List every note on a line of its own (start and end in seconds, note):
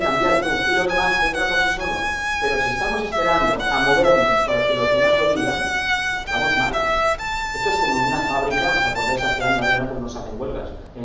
0.00 0.42 E5
0.42 0.86 F#5
0.89 1.33 G#5
1.34 1.78 F#5
1.79 3.11 G#5
3.11 3.56 E5
3.59 4.03 F#5
4.03 4.47 E5
4.47 5.36 D5
5.36 6.25 F#5
6.26 6.71 G5
6.73 7.17 E5
7.18 8.50 A5
8.50 8.95 G5
8.95 9.17 A5
9.17 9.40 G5
9.40 9.61 F5
9.61 9.83 G5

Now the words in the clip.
cambiar tú, y lo demás vendrá por sí solo. Pero si estamos esperando a movernos para que los demás lo digan, vamos mal. Esto es como una fábrica, os acordáis hace años, ahora ya no, no se hacen huelgas en